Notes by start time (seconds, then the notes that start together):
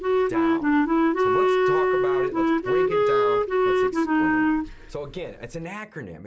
0.00 F#4
0.30 E4
0.60 D4
0.85 E4
1.13 F#4
2.31 E4
2.63 F#4
2.88 G#4
3.47 F#4
3.92 E4
4.05 D#4